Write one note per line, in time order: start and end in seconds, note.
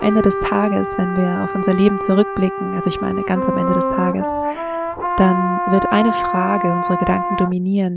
0.00 3.33 G4
3.33 4.16 C4
4.16 4.55 D4
4.55 4.96 E4
5.00 7.50 F4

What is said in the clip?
Ende des Tages, wenn wir auf unser Leben zurückblicken, also ich meine ganz am Ende des Tages, dann wird eine Frage unsere Gedanken dominieren,